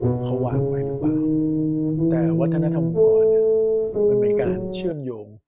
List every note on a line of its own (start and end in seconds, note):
0.02 0.51 B2
0.51 1.00 C#3
1.00 1.97 D#3
1.97 2.94 E3
2.94 3.93 A3
3.93 4.43 G#3
4.44 4.91 F#3